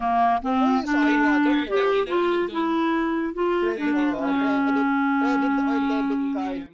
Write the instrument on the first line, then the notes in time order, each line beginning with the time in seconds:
clarinet
0.00 A#3
0.42 C4
0.83 D4
1.67 G4
2.07 F4
2.51 E4
3.33 F4
3.76 D4
4.16 C#4